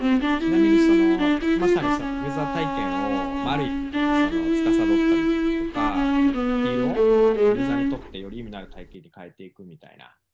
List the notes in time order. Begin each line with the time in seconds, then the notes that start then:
0.00 C4
0.21 D4
0.40 E4
1.18 D4
1.41 E4
1.60 F4
1.81 D4
2.00 C#4
3.93 D4
4.30 E4
5.75 D4
5.92 C#4
6.33 B3
6.95 A3
7.35 G#3
7.55 C#4